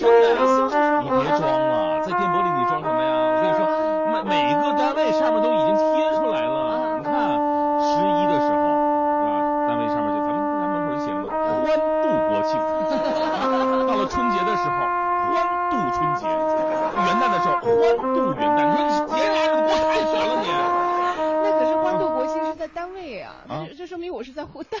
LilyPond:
\new Staff \with { instrumentName = "trombone" } { \time 4/4 \tempo 4 = 85 ais8 c'8 d'8 c'16 d'16 dis'4 f'4 | dis'2 d'4 dis'4~ | dis'2 d'2~ | d'1 |
dis'2. c'4 | f'2. dis'4 | f'4 ais8 c'8 d'4 dis'4~ | dis'4 f'4 dis'2 | }